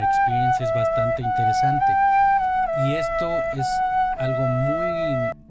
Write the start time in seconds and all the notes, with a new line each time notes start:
0.00 G5
0.29 F#5
0.59 E5
1.21 F#5
1.79 G5
2.38 F#5
2.66 E5
3.56 F#5
4.16 E5